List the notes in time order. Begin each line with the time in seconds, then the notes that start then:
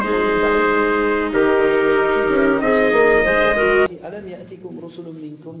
0.00 G#3 D#4 G#4 C5
1.31 D#3 G4 A#4
1.95 D#4
2.28 C#4
2.60 C4 G#4 D#5
2.92 A#3
3.22 G#3 G#4 C5
3.56 F#4 A#4